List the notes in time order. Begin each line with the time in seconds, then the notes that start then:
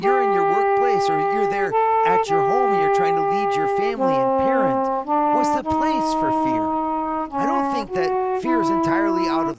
0.01 G4
1.69 A4
2.24 G4
3.94 C4
5.04 D4
5.61 D#4
7.28 C#4
7.87 F#4
8.40 E4